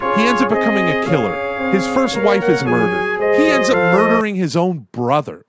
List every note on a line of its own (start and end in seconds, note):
0.00 0.53 C#4
0.00 0.50 F4
0.00 1.05 G#4
0.00 0.52 C#5
0.50 1.06 C4
0.50 2.09 G#4
0.50 1.04 D#5
1.04 1.58 C#4
1.04 3.17 C#5
1.04 2.37 F5
1.58 2.11 C4
2.13 2.65 A#3
2.13 2.65 A#4
2.40 2.66 F#5
2.65 2.92 F3
2.65 3.70 G#4
2.65 3.19 G#5
2.92 3.18 F#3
3.18 3.44 G#3
3.18 4.21 C5
3.18 3.73 D#5
3.44 3.70 F#3
3.70 4.21 F3
3.70 4.21 A4
3.70 3.98 F5
3.98 4.21 D#5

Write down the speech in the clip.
He ends up becoming a killer. His first wife is murdered. He ends up murdering his own brother.